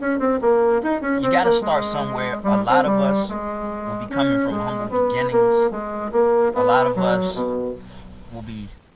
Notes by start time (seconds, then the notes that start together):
0.00 C#4
0.19 C4
0.41 A#3
0.83 D#4
1.01 C#4
1.22 C4
1.42 A#3
1.60 G#3
2.43 G3
2.69 C4
2.85 G3
3.29 G#3
4.09 C#4
4.50 G#3
4.89 B3
5.31 A#3
5.71 G#3
6.12 A#3
6.53 B3
6.95 F#3
7.33 B2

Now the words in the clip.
you got to start somewhere. A lot of us will be coming from humble beginnings. A lot of us will be